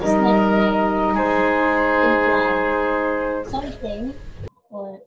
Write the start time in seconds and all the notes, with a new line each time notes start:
0.00 G3 D#4 A#4 D#5
1.13 G#3 G#4 C5